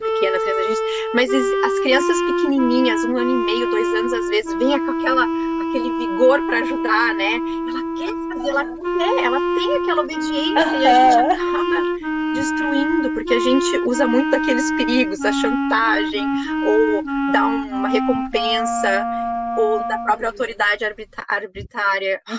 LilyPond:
\new Staff \with { instrumentName = "clarinet" } { \time 4/4 \tempo 4 = 95 a'2 g'4 f'4 | e'4 f'2 e'4~ | e'1~ | e'2 f'2 |
dis'2 f'4 dis'4~ | dis'4 f'4 dis'2 | cis'4 dis'8 cis'8 dis'4 cis'4 | c'4 ais2. | }